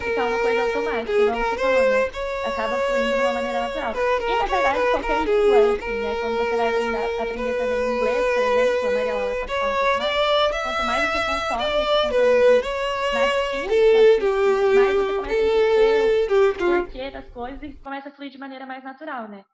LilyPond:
\new Staff \with { instrumentName = "violin" } { \time 4/4 \tempo 4 = 114 ais'2 gis'8 ais'8 c''4 | cis''2.~ cis''8 b'8 | ais'8 cis''8 b'8 ais'8 gis'4 ais'4~ | ais'2 b'2~ |
b'2 cis''4 d''4 | e''2 d''4 b'4 | cis''2 a'4 g'4~ | g'4 a'2 g'8 f'8 | }